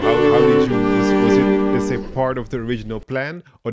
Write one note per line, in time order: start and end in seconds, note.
0.00 0.68 D3
0.00 0.33 D4
0.00 0.67 F#4
0.00 0.67 A4
0.34 0.68 C4
0.67 2.02 G3
0.67 2.03 A#3
0.67 2.03 D4
0.67 2.00 G4